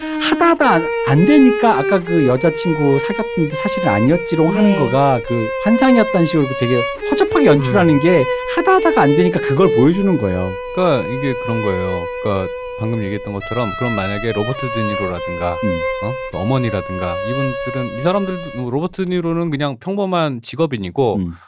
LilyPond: \new Staff \with { instrumentName = "violin" } { \time 4/4 \tempo 4 = 103 dis'4 ais'4 gis'4 g'8 gis'8 | ais'2 c''4 ais'4~ | ais'4 c''2 cis''4 | gis'8 a'8 b'2 a'4 |
gis'8 a'8 b'2.~ | b'2. e''4~ | e''8 dis''8 cis''4 c''2 | cis''1 | }